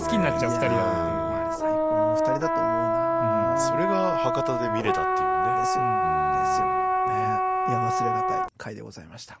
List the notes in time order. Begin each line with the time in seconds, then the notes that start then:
0.00 E4
1.59 D#4
2.40 E4
4.86 F#4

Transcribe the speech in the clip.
絶対好きになっちゃう二人だなっていううんもあれ最高のお二人だと思うな、うんえそれが博多で見れたっていうね。ですよ。うんうんですよね。いや、忘れがたい回でございました。